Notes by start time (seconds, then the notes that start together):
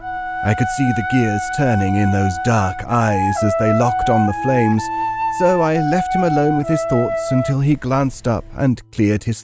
0.00 F#5
2.88 G#5
3.35 E5
3.80 F#5
4.27 G#5
4.76 A5
5.71 F#5
6.61 E5